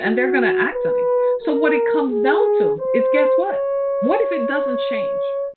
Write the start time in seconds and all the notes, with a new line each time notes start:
0.00 F#4
0.71 B4
1.40 A#4
2.08 G#4
2.78 C5
3.46 C#5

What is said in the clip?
And they're going to act on it. So what it comes down to is guess what? What if it doesn't change?